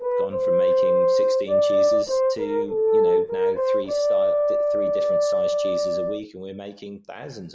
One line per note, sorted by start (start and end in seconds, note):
0.00 0.30 B4
0.31 1.47 C5
1.47 2.07 D5
2.07 2.37 C5
2.37 2.67 A#4
2.67 3.27 A4
3.29 3.55 A#4
3.55 3.85 C5
3.87 6.24 D5